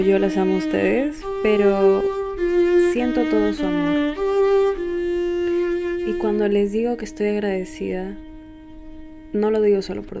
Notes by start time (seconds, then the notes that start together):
0.00 D#4
1.21 G4
2.37 F4
2.97 D#4
3.56 D4
4.16 G4
4.76 F4
6.54 D#4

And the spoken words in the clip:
yo las amo a ustedes, pero siento todo su amor. Y cuando les digo que estoy agradecida, no lo digo solo por